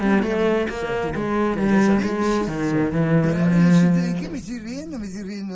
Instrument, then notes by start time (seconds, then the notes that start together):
cello
0.00 G3
0.22 A3
0.68 A#3
1.15 G#3
1.57 G3
2.02 G#3
2.47 D#3
2.92 E3
3.34 F3